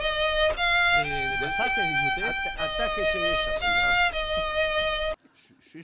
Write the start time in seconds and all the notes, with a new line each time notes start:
0.00 D#5
0.56 F5
1.04 G5
2.57 D#5
3.61 F5
4.12 D#5